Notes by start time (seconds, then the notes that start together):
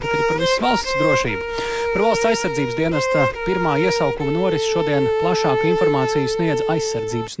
0.02 A#4
0.38 C5
0.62 A#4
0.84 C5
1.26 A#4
2.91 C5
3.34 A#4
4.19 A4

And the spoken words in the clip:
bet arī par visas valsts drošību. Par valsts aizsardzības dienesta pirmā iesaukuma norisi šodien plašāku informāciju sniedz aizsardzības